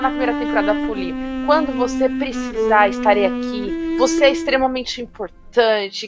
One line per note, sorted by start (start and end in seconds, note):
0.00 0.92 D4
0.92 2.31 C4
2.31 2.54 B3
2.54 2.77 A3
2.77 3.67 B3
3.67 4.59 E4